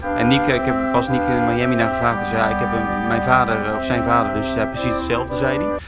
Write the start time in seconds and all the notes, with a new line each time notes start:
0.00 B3 D4 G4 F5
0.49 C4 E5
1.05 B3 D4 F5
1.56 C4 E5
2.09 G3 B3 D5
3.68 C4 E5
4.24 C3
4.74 C4 E4 D5
4.99 C5
5.27 B3 D4 D5